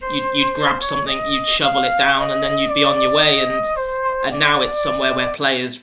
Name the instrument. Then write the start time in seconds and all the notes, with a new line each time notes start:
flute
0.01 C5
0.80 C#5
1.05 D#5
1.61 F5
2.17 D#5
2.68 D5
3.22 D#5
3.75 C5
4.30 D5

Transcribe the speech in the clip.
you'd, you'd grab something, you'd shovel it down, and then you'd be on your way. And and now it's somewhere where players